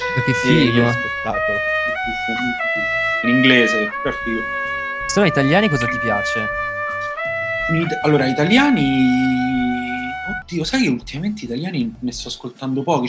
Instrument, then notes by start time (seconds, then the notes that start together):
trumpet
0.00 B4
0.64 C#5
1.32 D#5
1.95 F#5
2.59 E5
3.24 D#5
3.90 C#5
5.21 D5
7.16 E5
7.85 F#5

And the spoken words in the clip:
Ma che E- figo. Spettacolo. In inglese, però è figo. Sono italiani, cosa ti piace? Allora, italiani. Oddio, sai che ultimamente italiani ne sto ascoltando pochi.